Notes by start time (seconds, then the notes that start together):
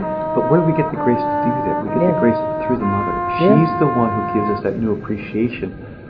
0.00 D#4
0.93 D4
1.86 D#4
2.79 F4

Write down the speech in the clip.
but where do we get the grace to do that? We get yeah. the grace through the Mother. Yeah. She's the one who gives us that new appreciation